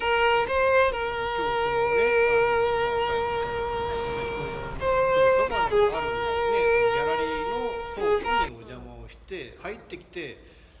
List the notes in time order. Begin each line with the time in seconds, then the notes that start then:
0.00 A#4
0.47 C5
0.92 A#4
4.79 C5
5.49 A#4
5.70 G#4
5.93 A#4
7.98 G#4
8.24 A#4